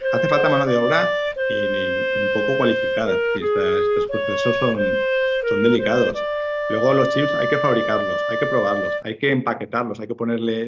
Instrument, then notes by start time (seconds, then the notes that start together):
clarinet
0.00 C5
0.65 D5
1.35 C5
3.04 A#4
3.39 G#4
4.08 C#5
4.75 C5
5.42 A#4
5.78 C5
6.13 D5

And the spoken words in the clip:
Hace falta mano de obra y, un poco cualificada, y estos procesos son, son delicados. Luego los chips hay que fabricarlos, hay que probarlos, hay que empaquetarlos, hay que ponerle